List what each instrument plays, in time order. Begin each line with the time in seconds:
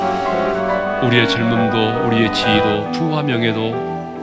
0.00 bassoon F#3, clarinet A#3, oboe C#4, flute F#4
0.26 bassoon F3, clarinet G#3
0.53 bassoon F#3, clarinet A#3, oboe F#4, flute C#5
0.82 bassoon G#3, clarinet B3
1.10 bassoon A#3, clarinet C#4
1.38 bassoon F#3, clarinet A#3
1.66 bassoon B3, clarinet B3, flute D#5
1.92 bassoon A#3
2.22 bassoon G#3, oboe B4
2.50 bassoon E3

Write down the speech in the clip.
우리의 젊음도 우리의 지위도 부와 명예도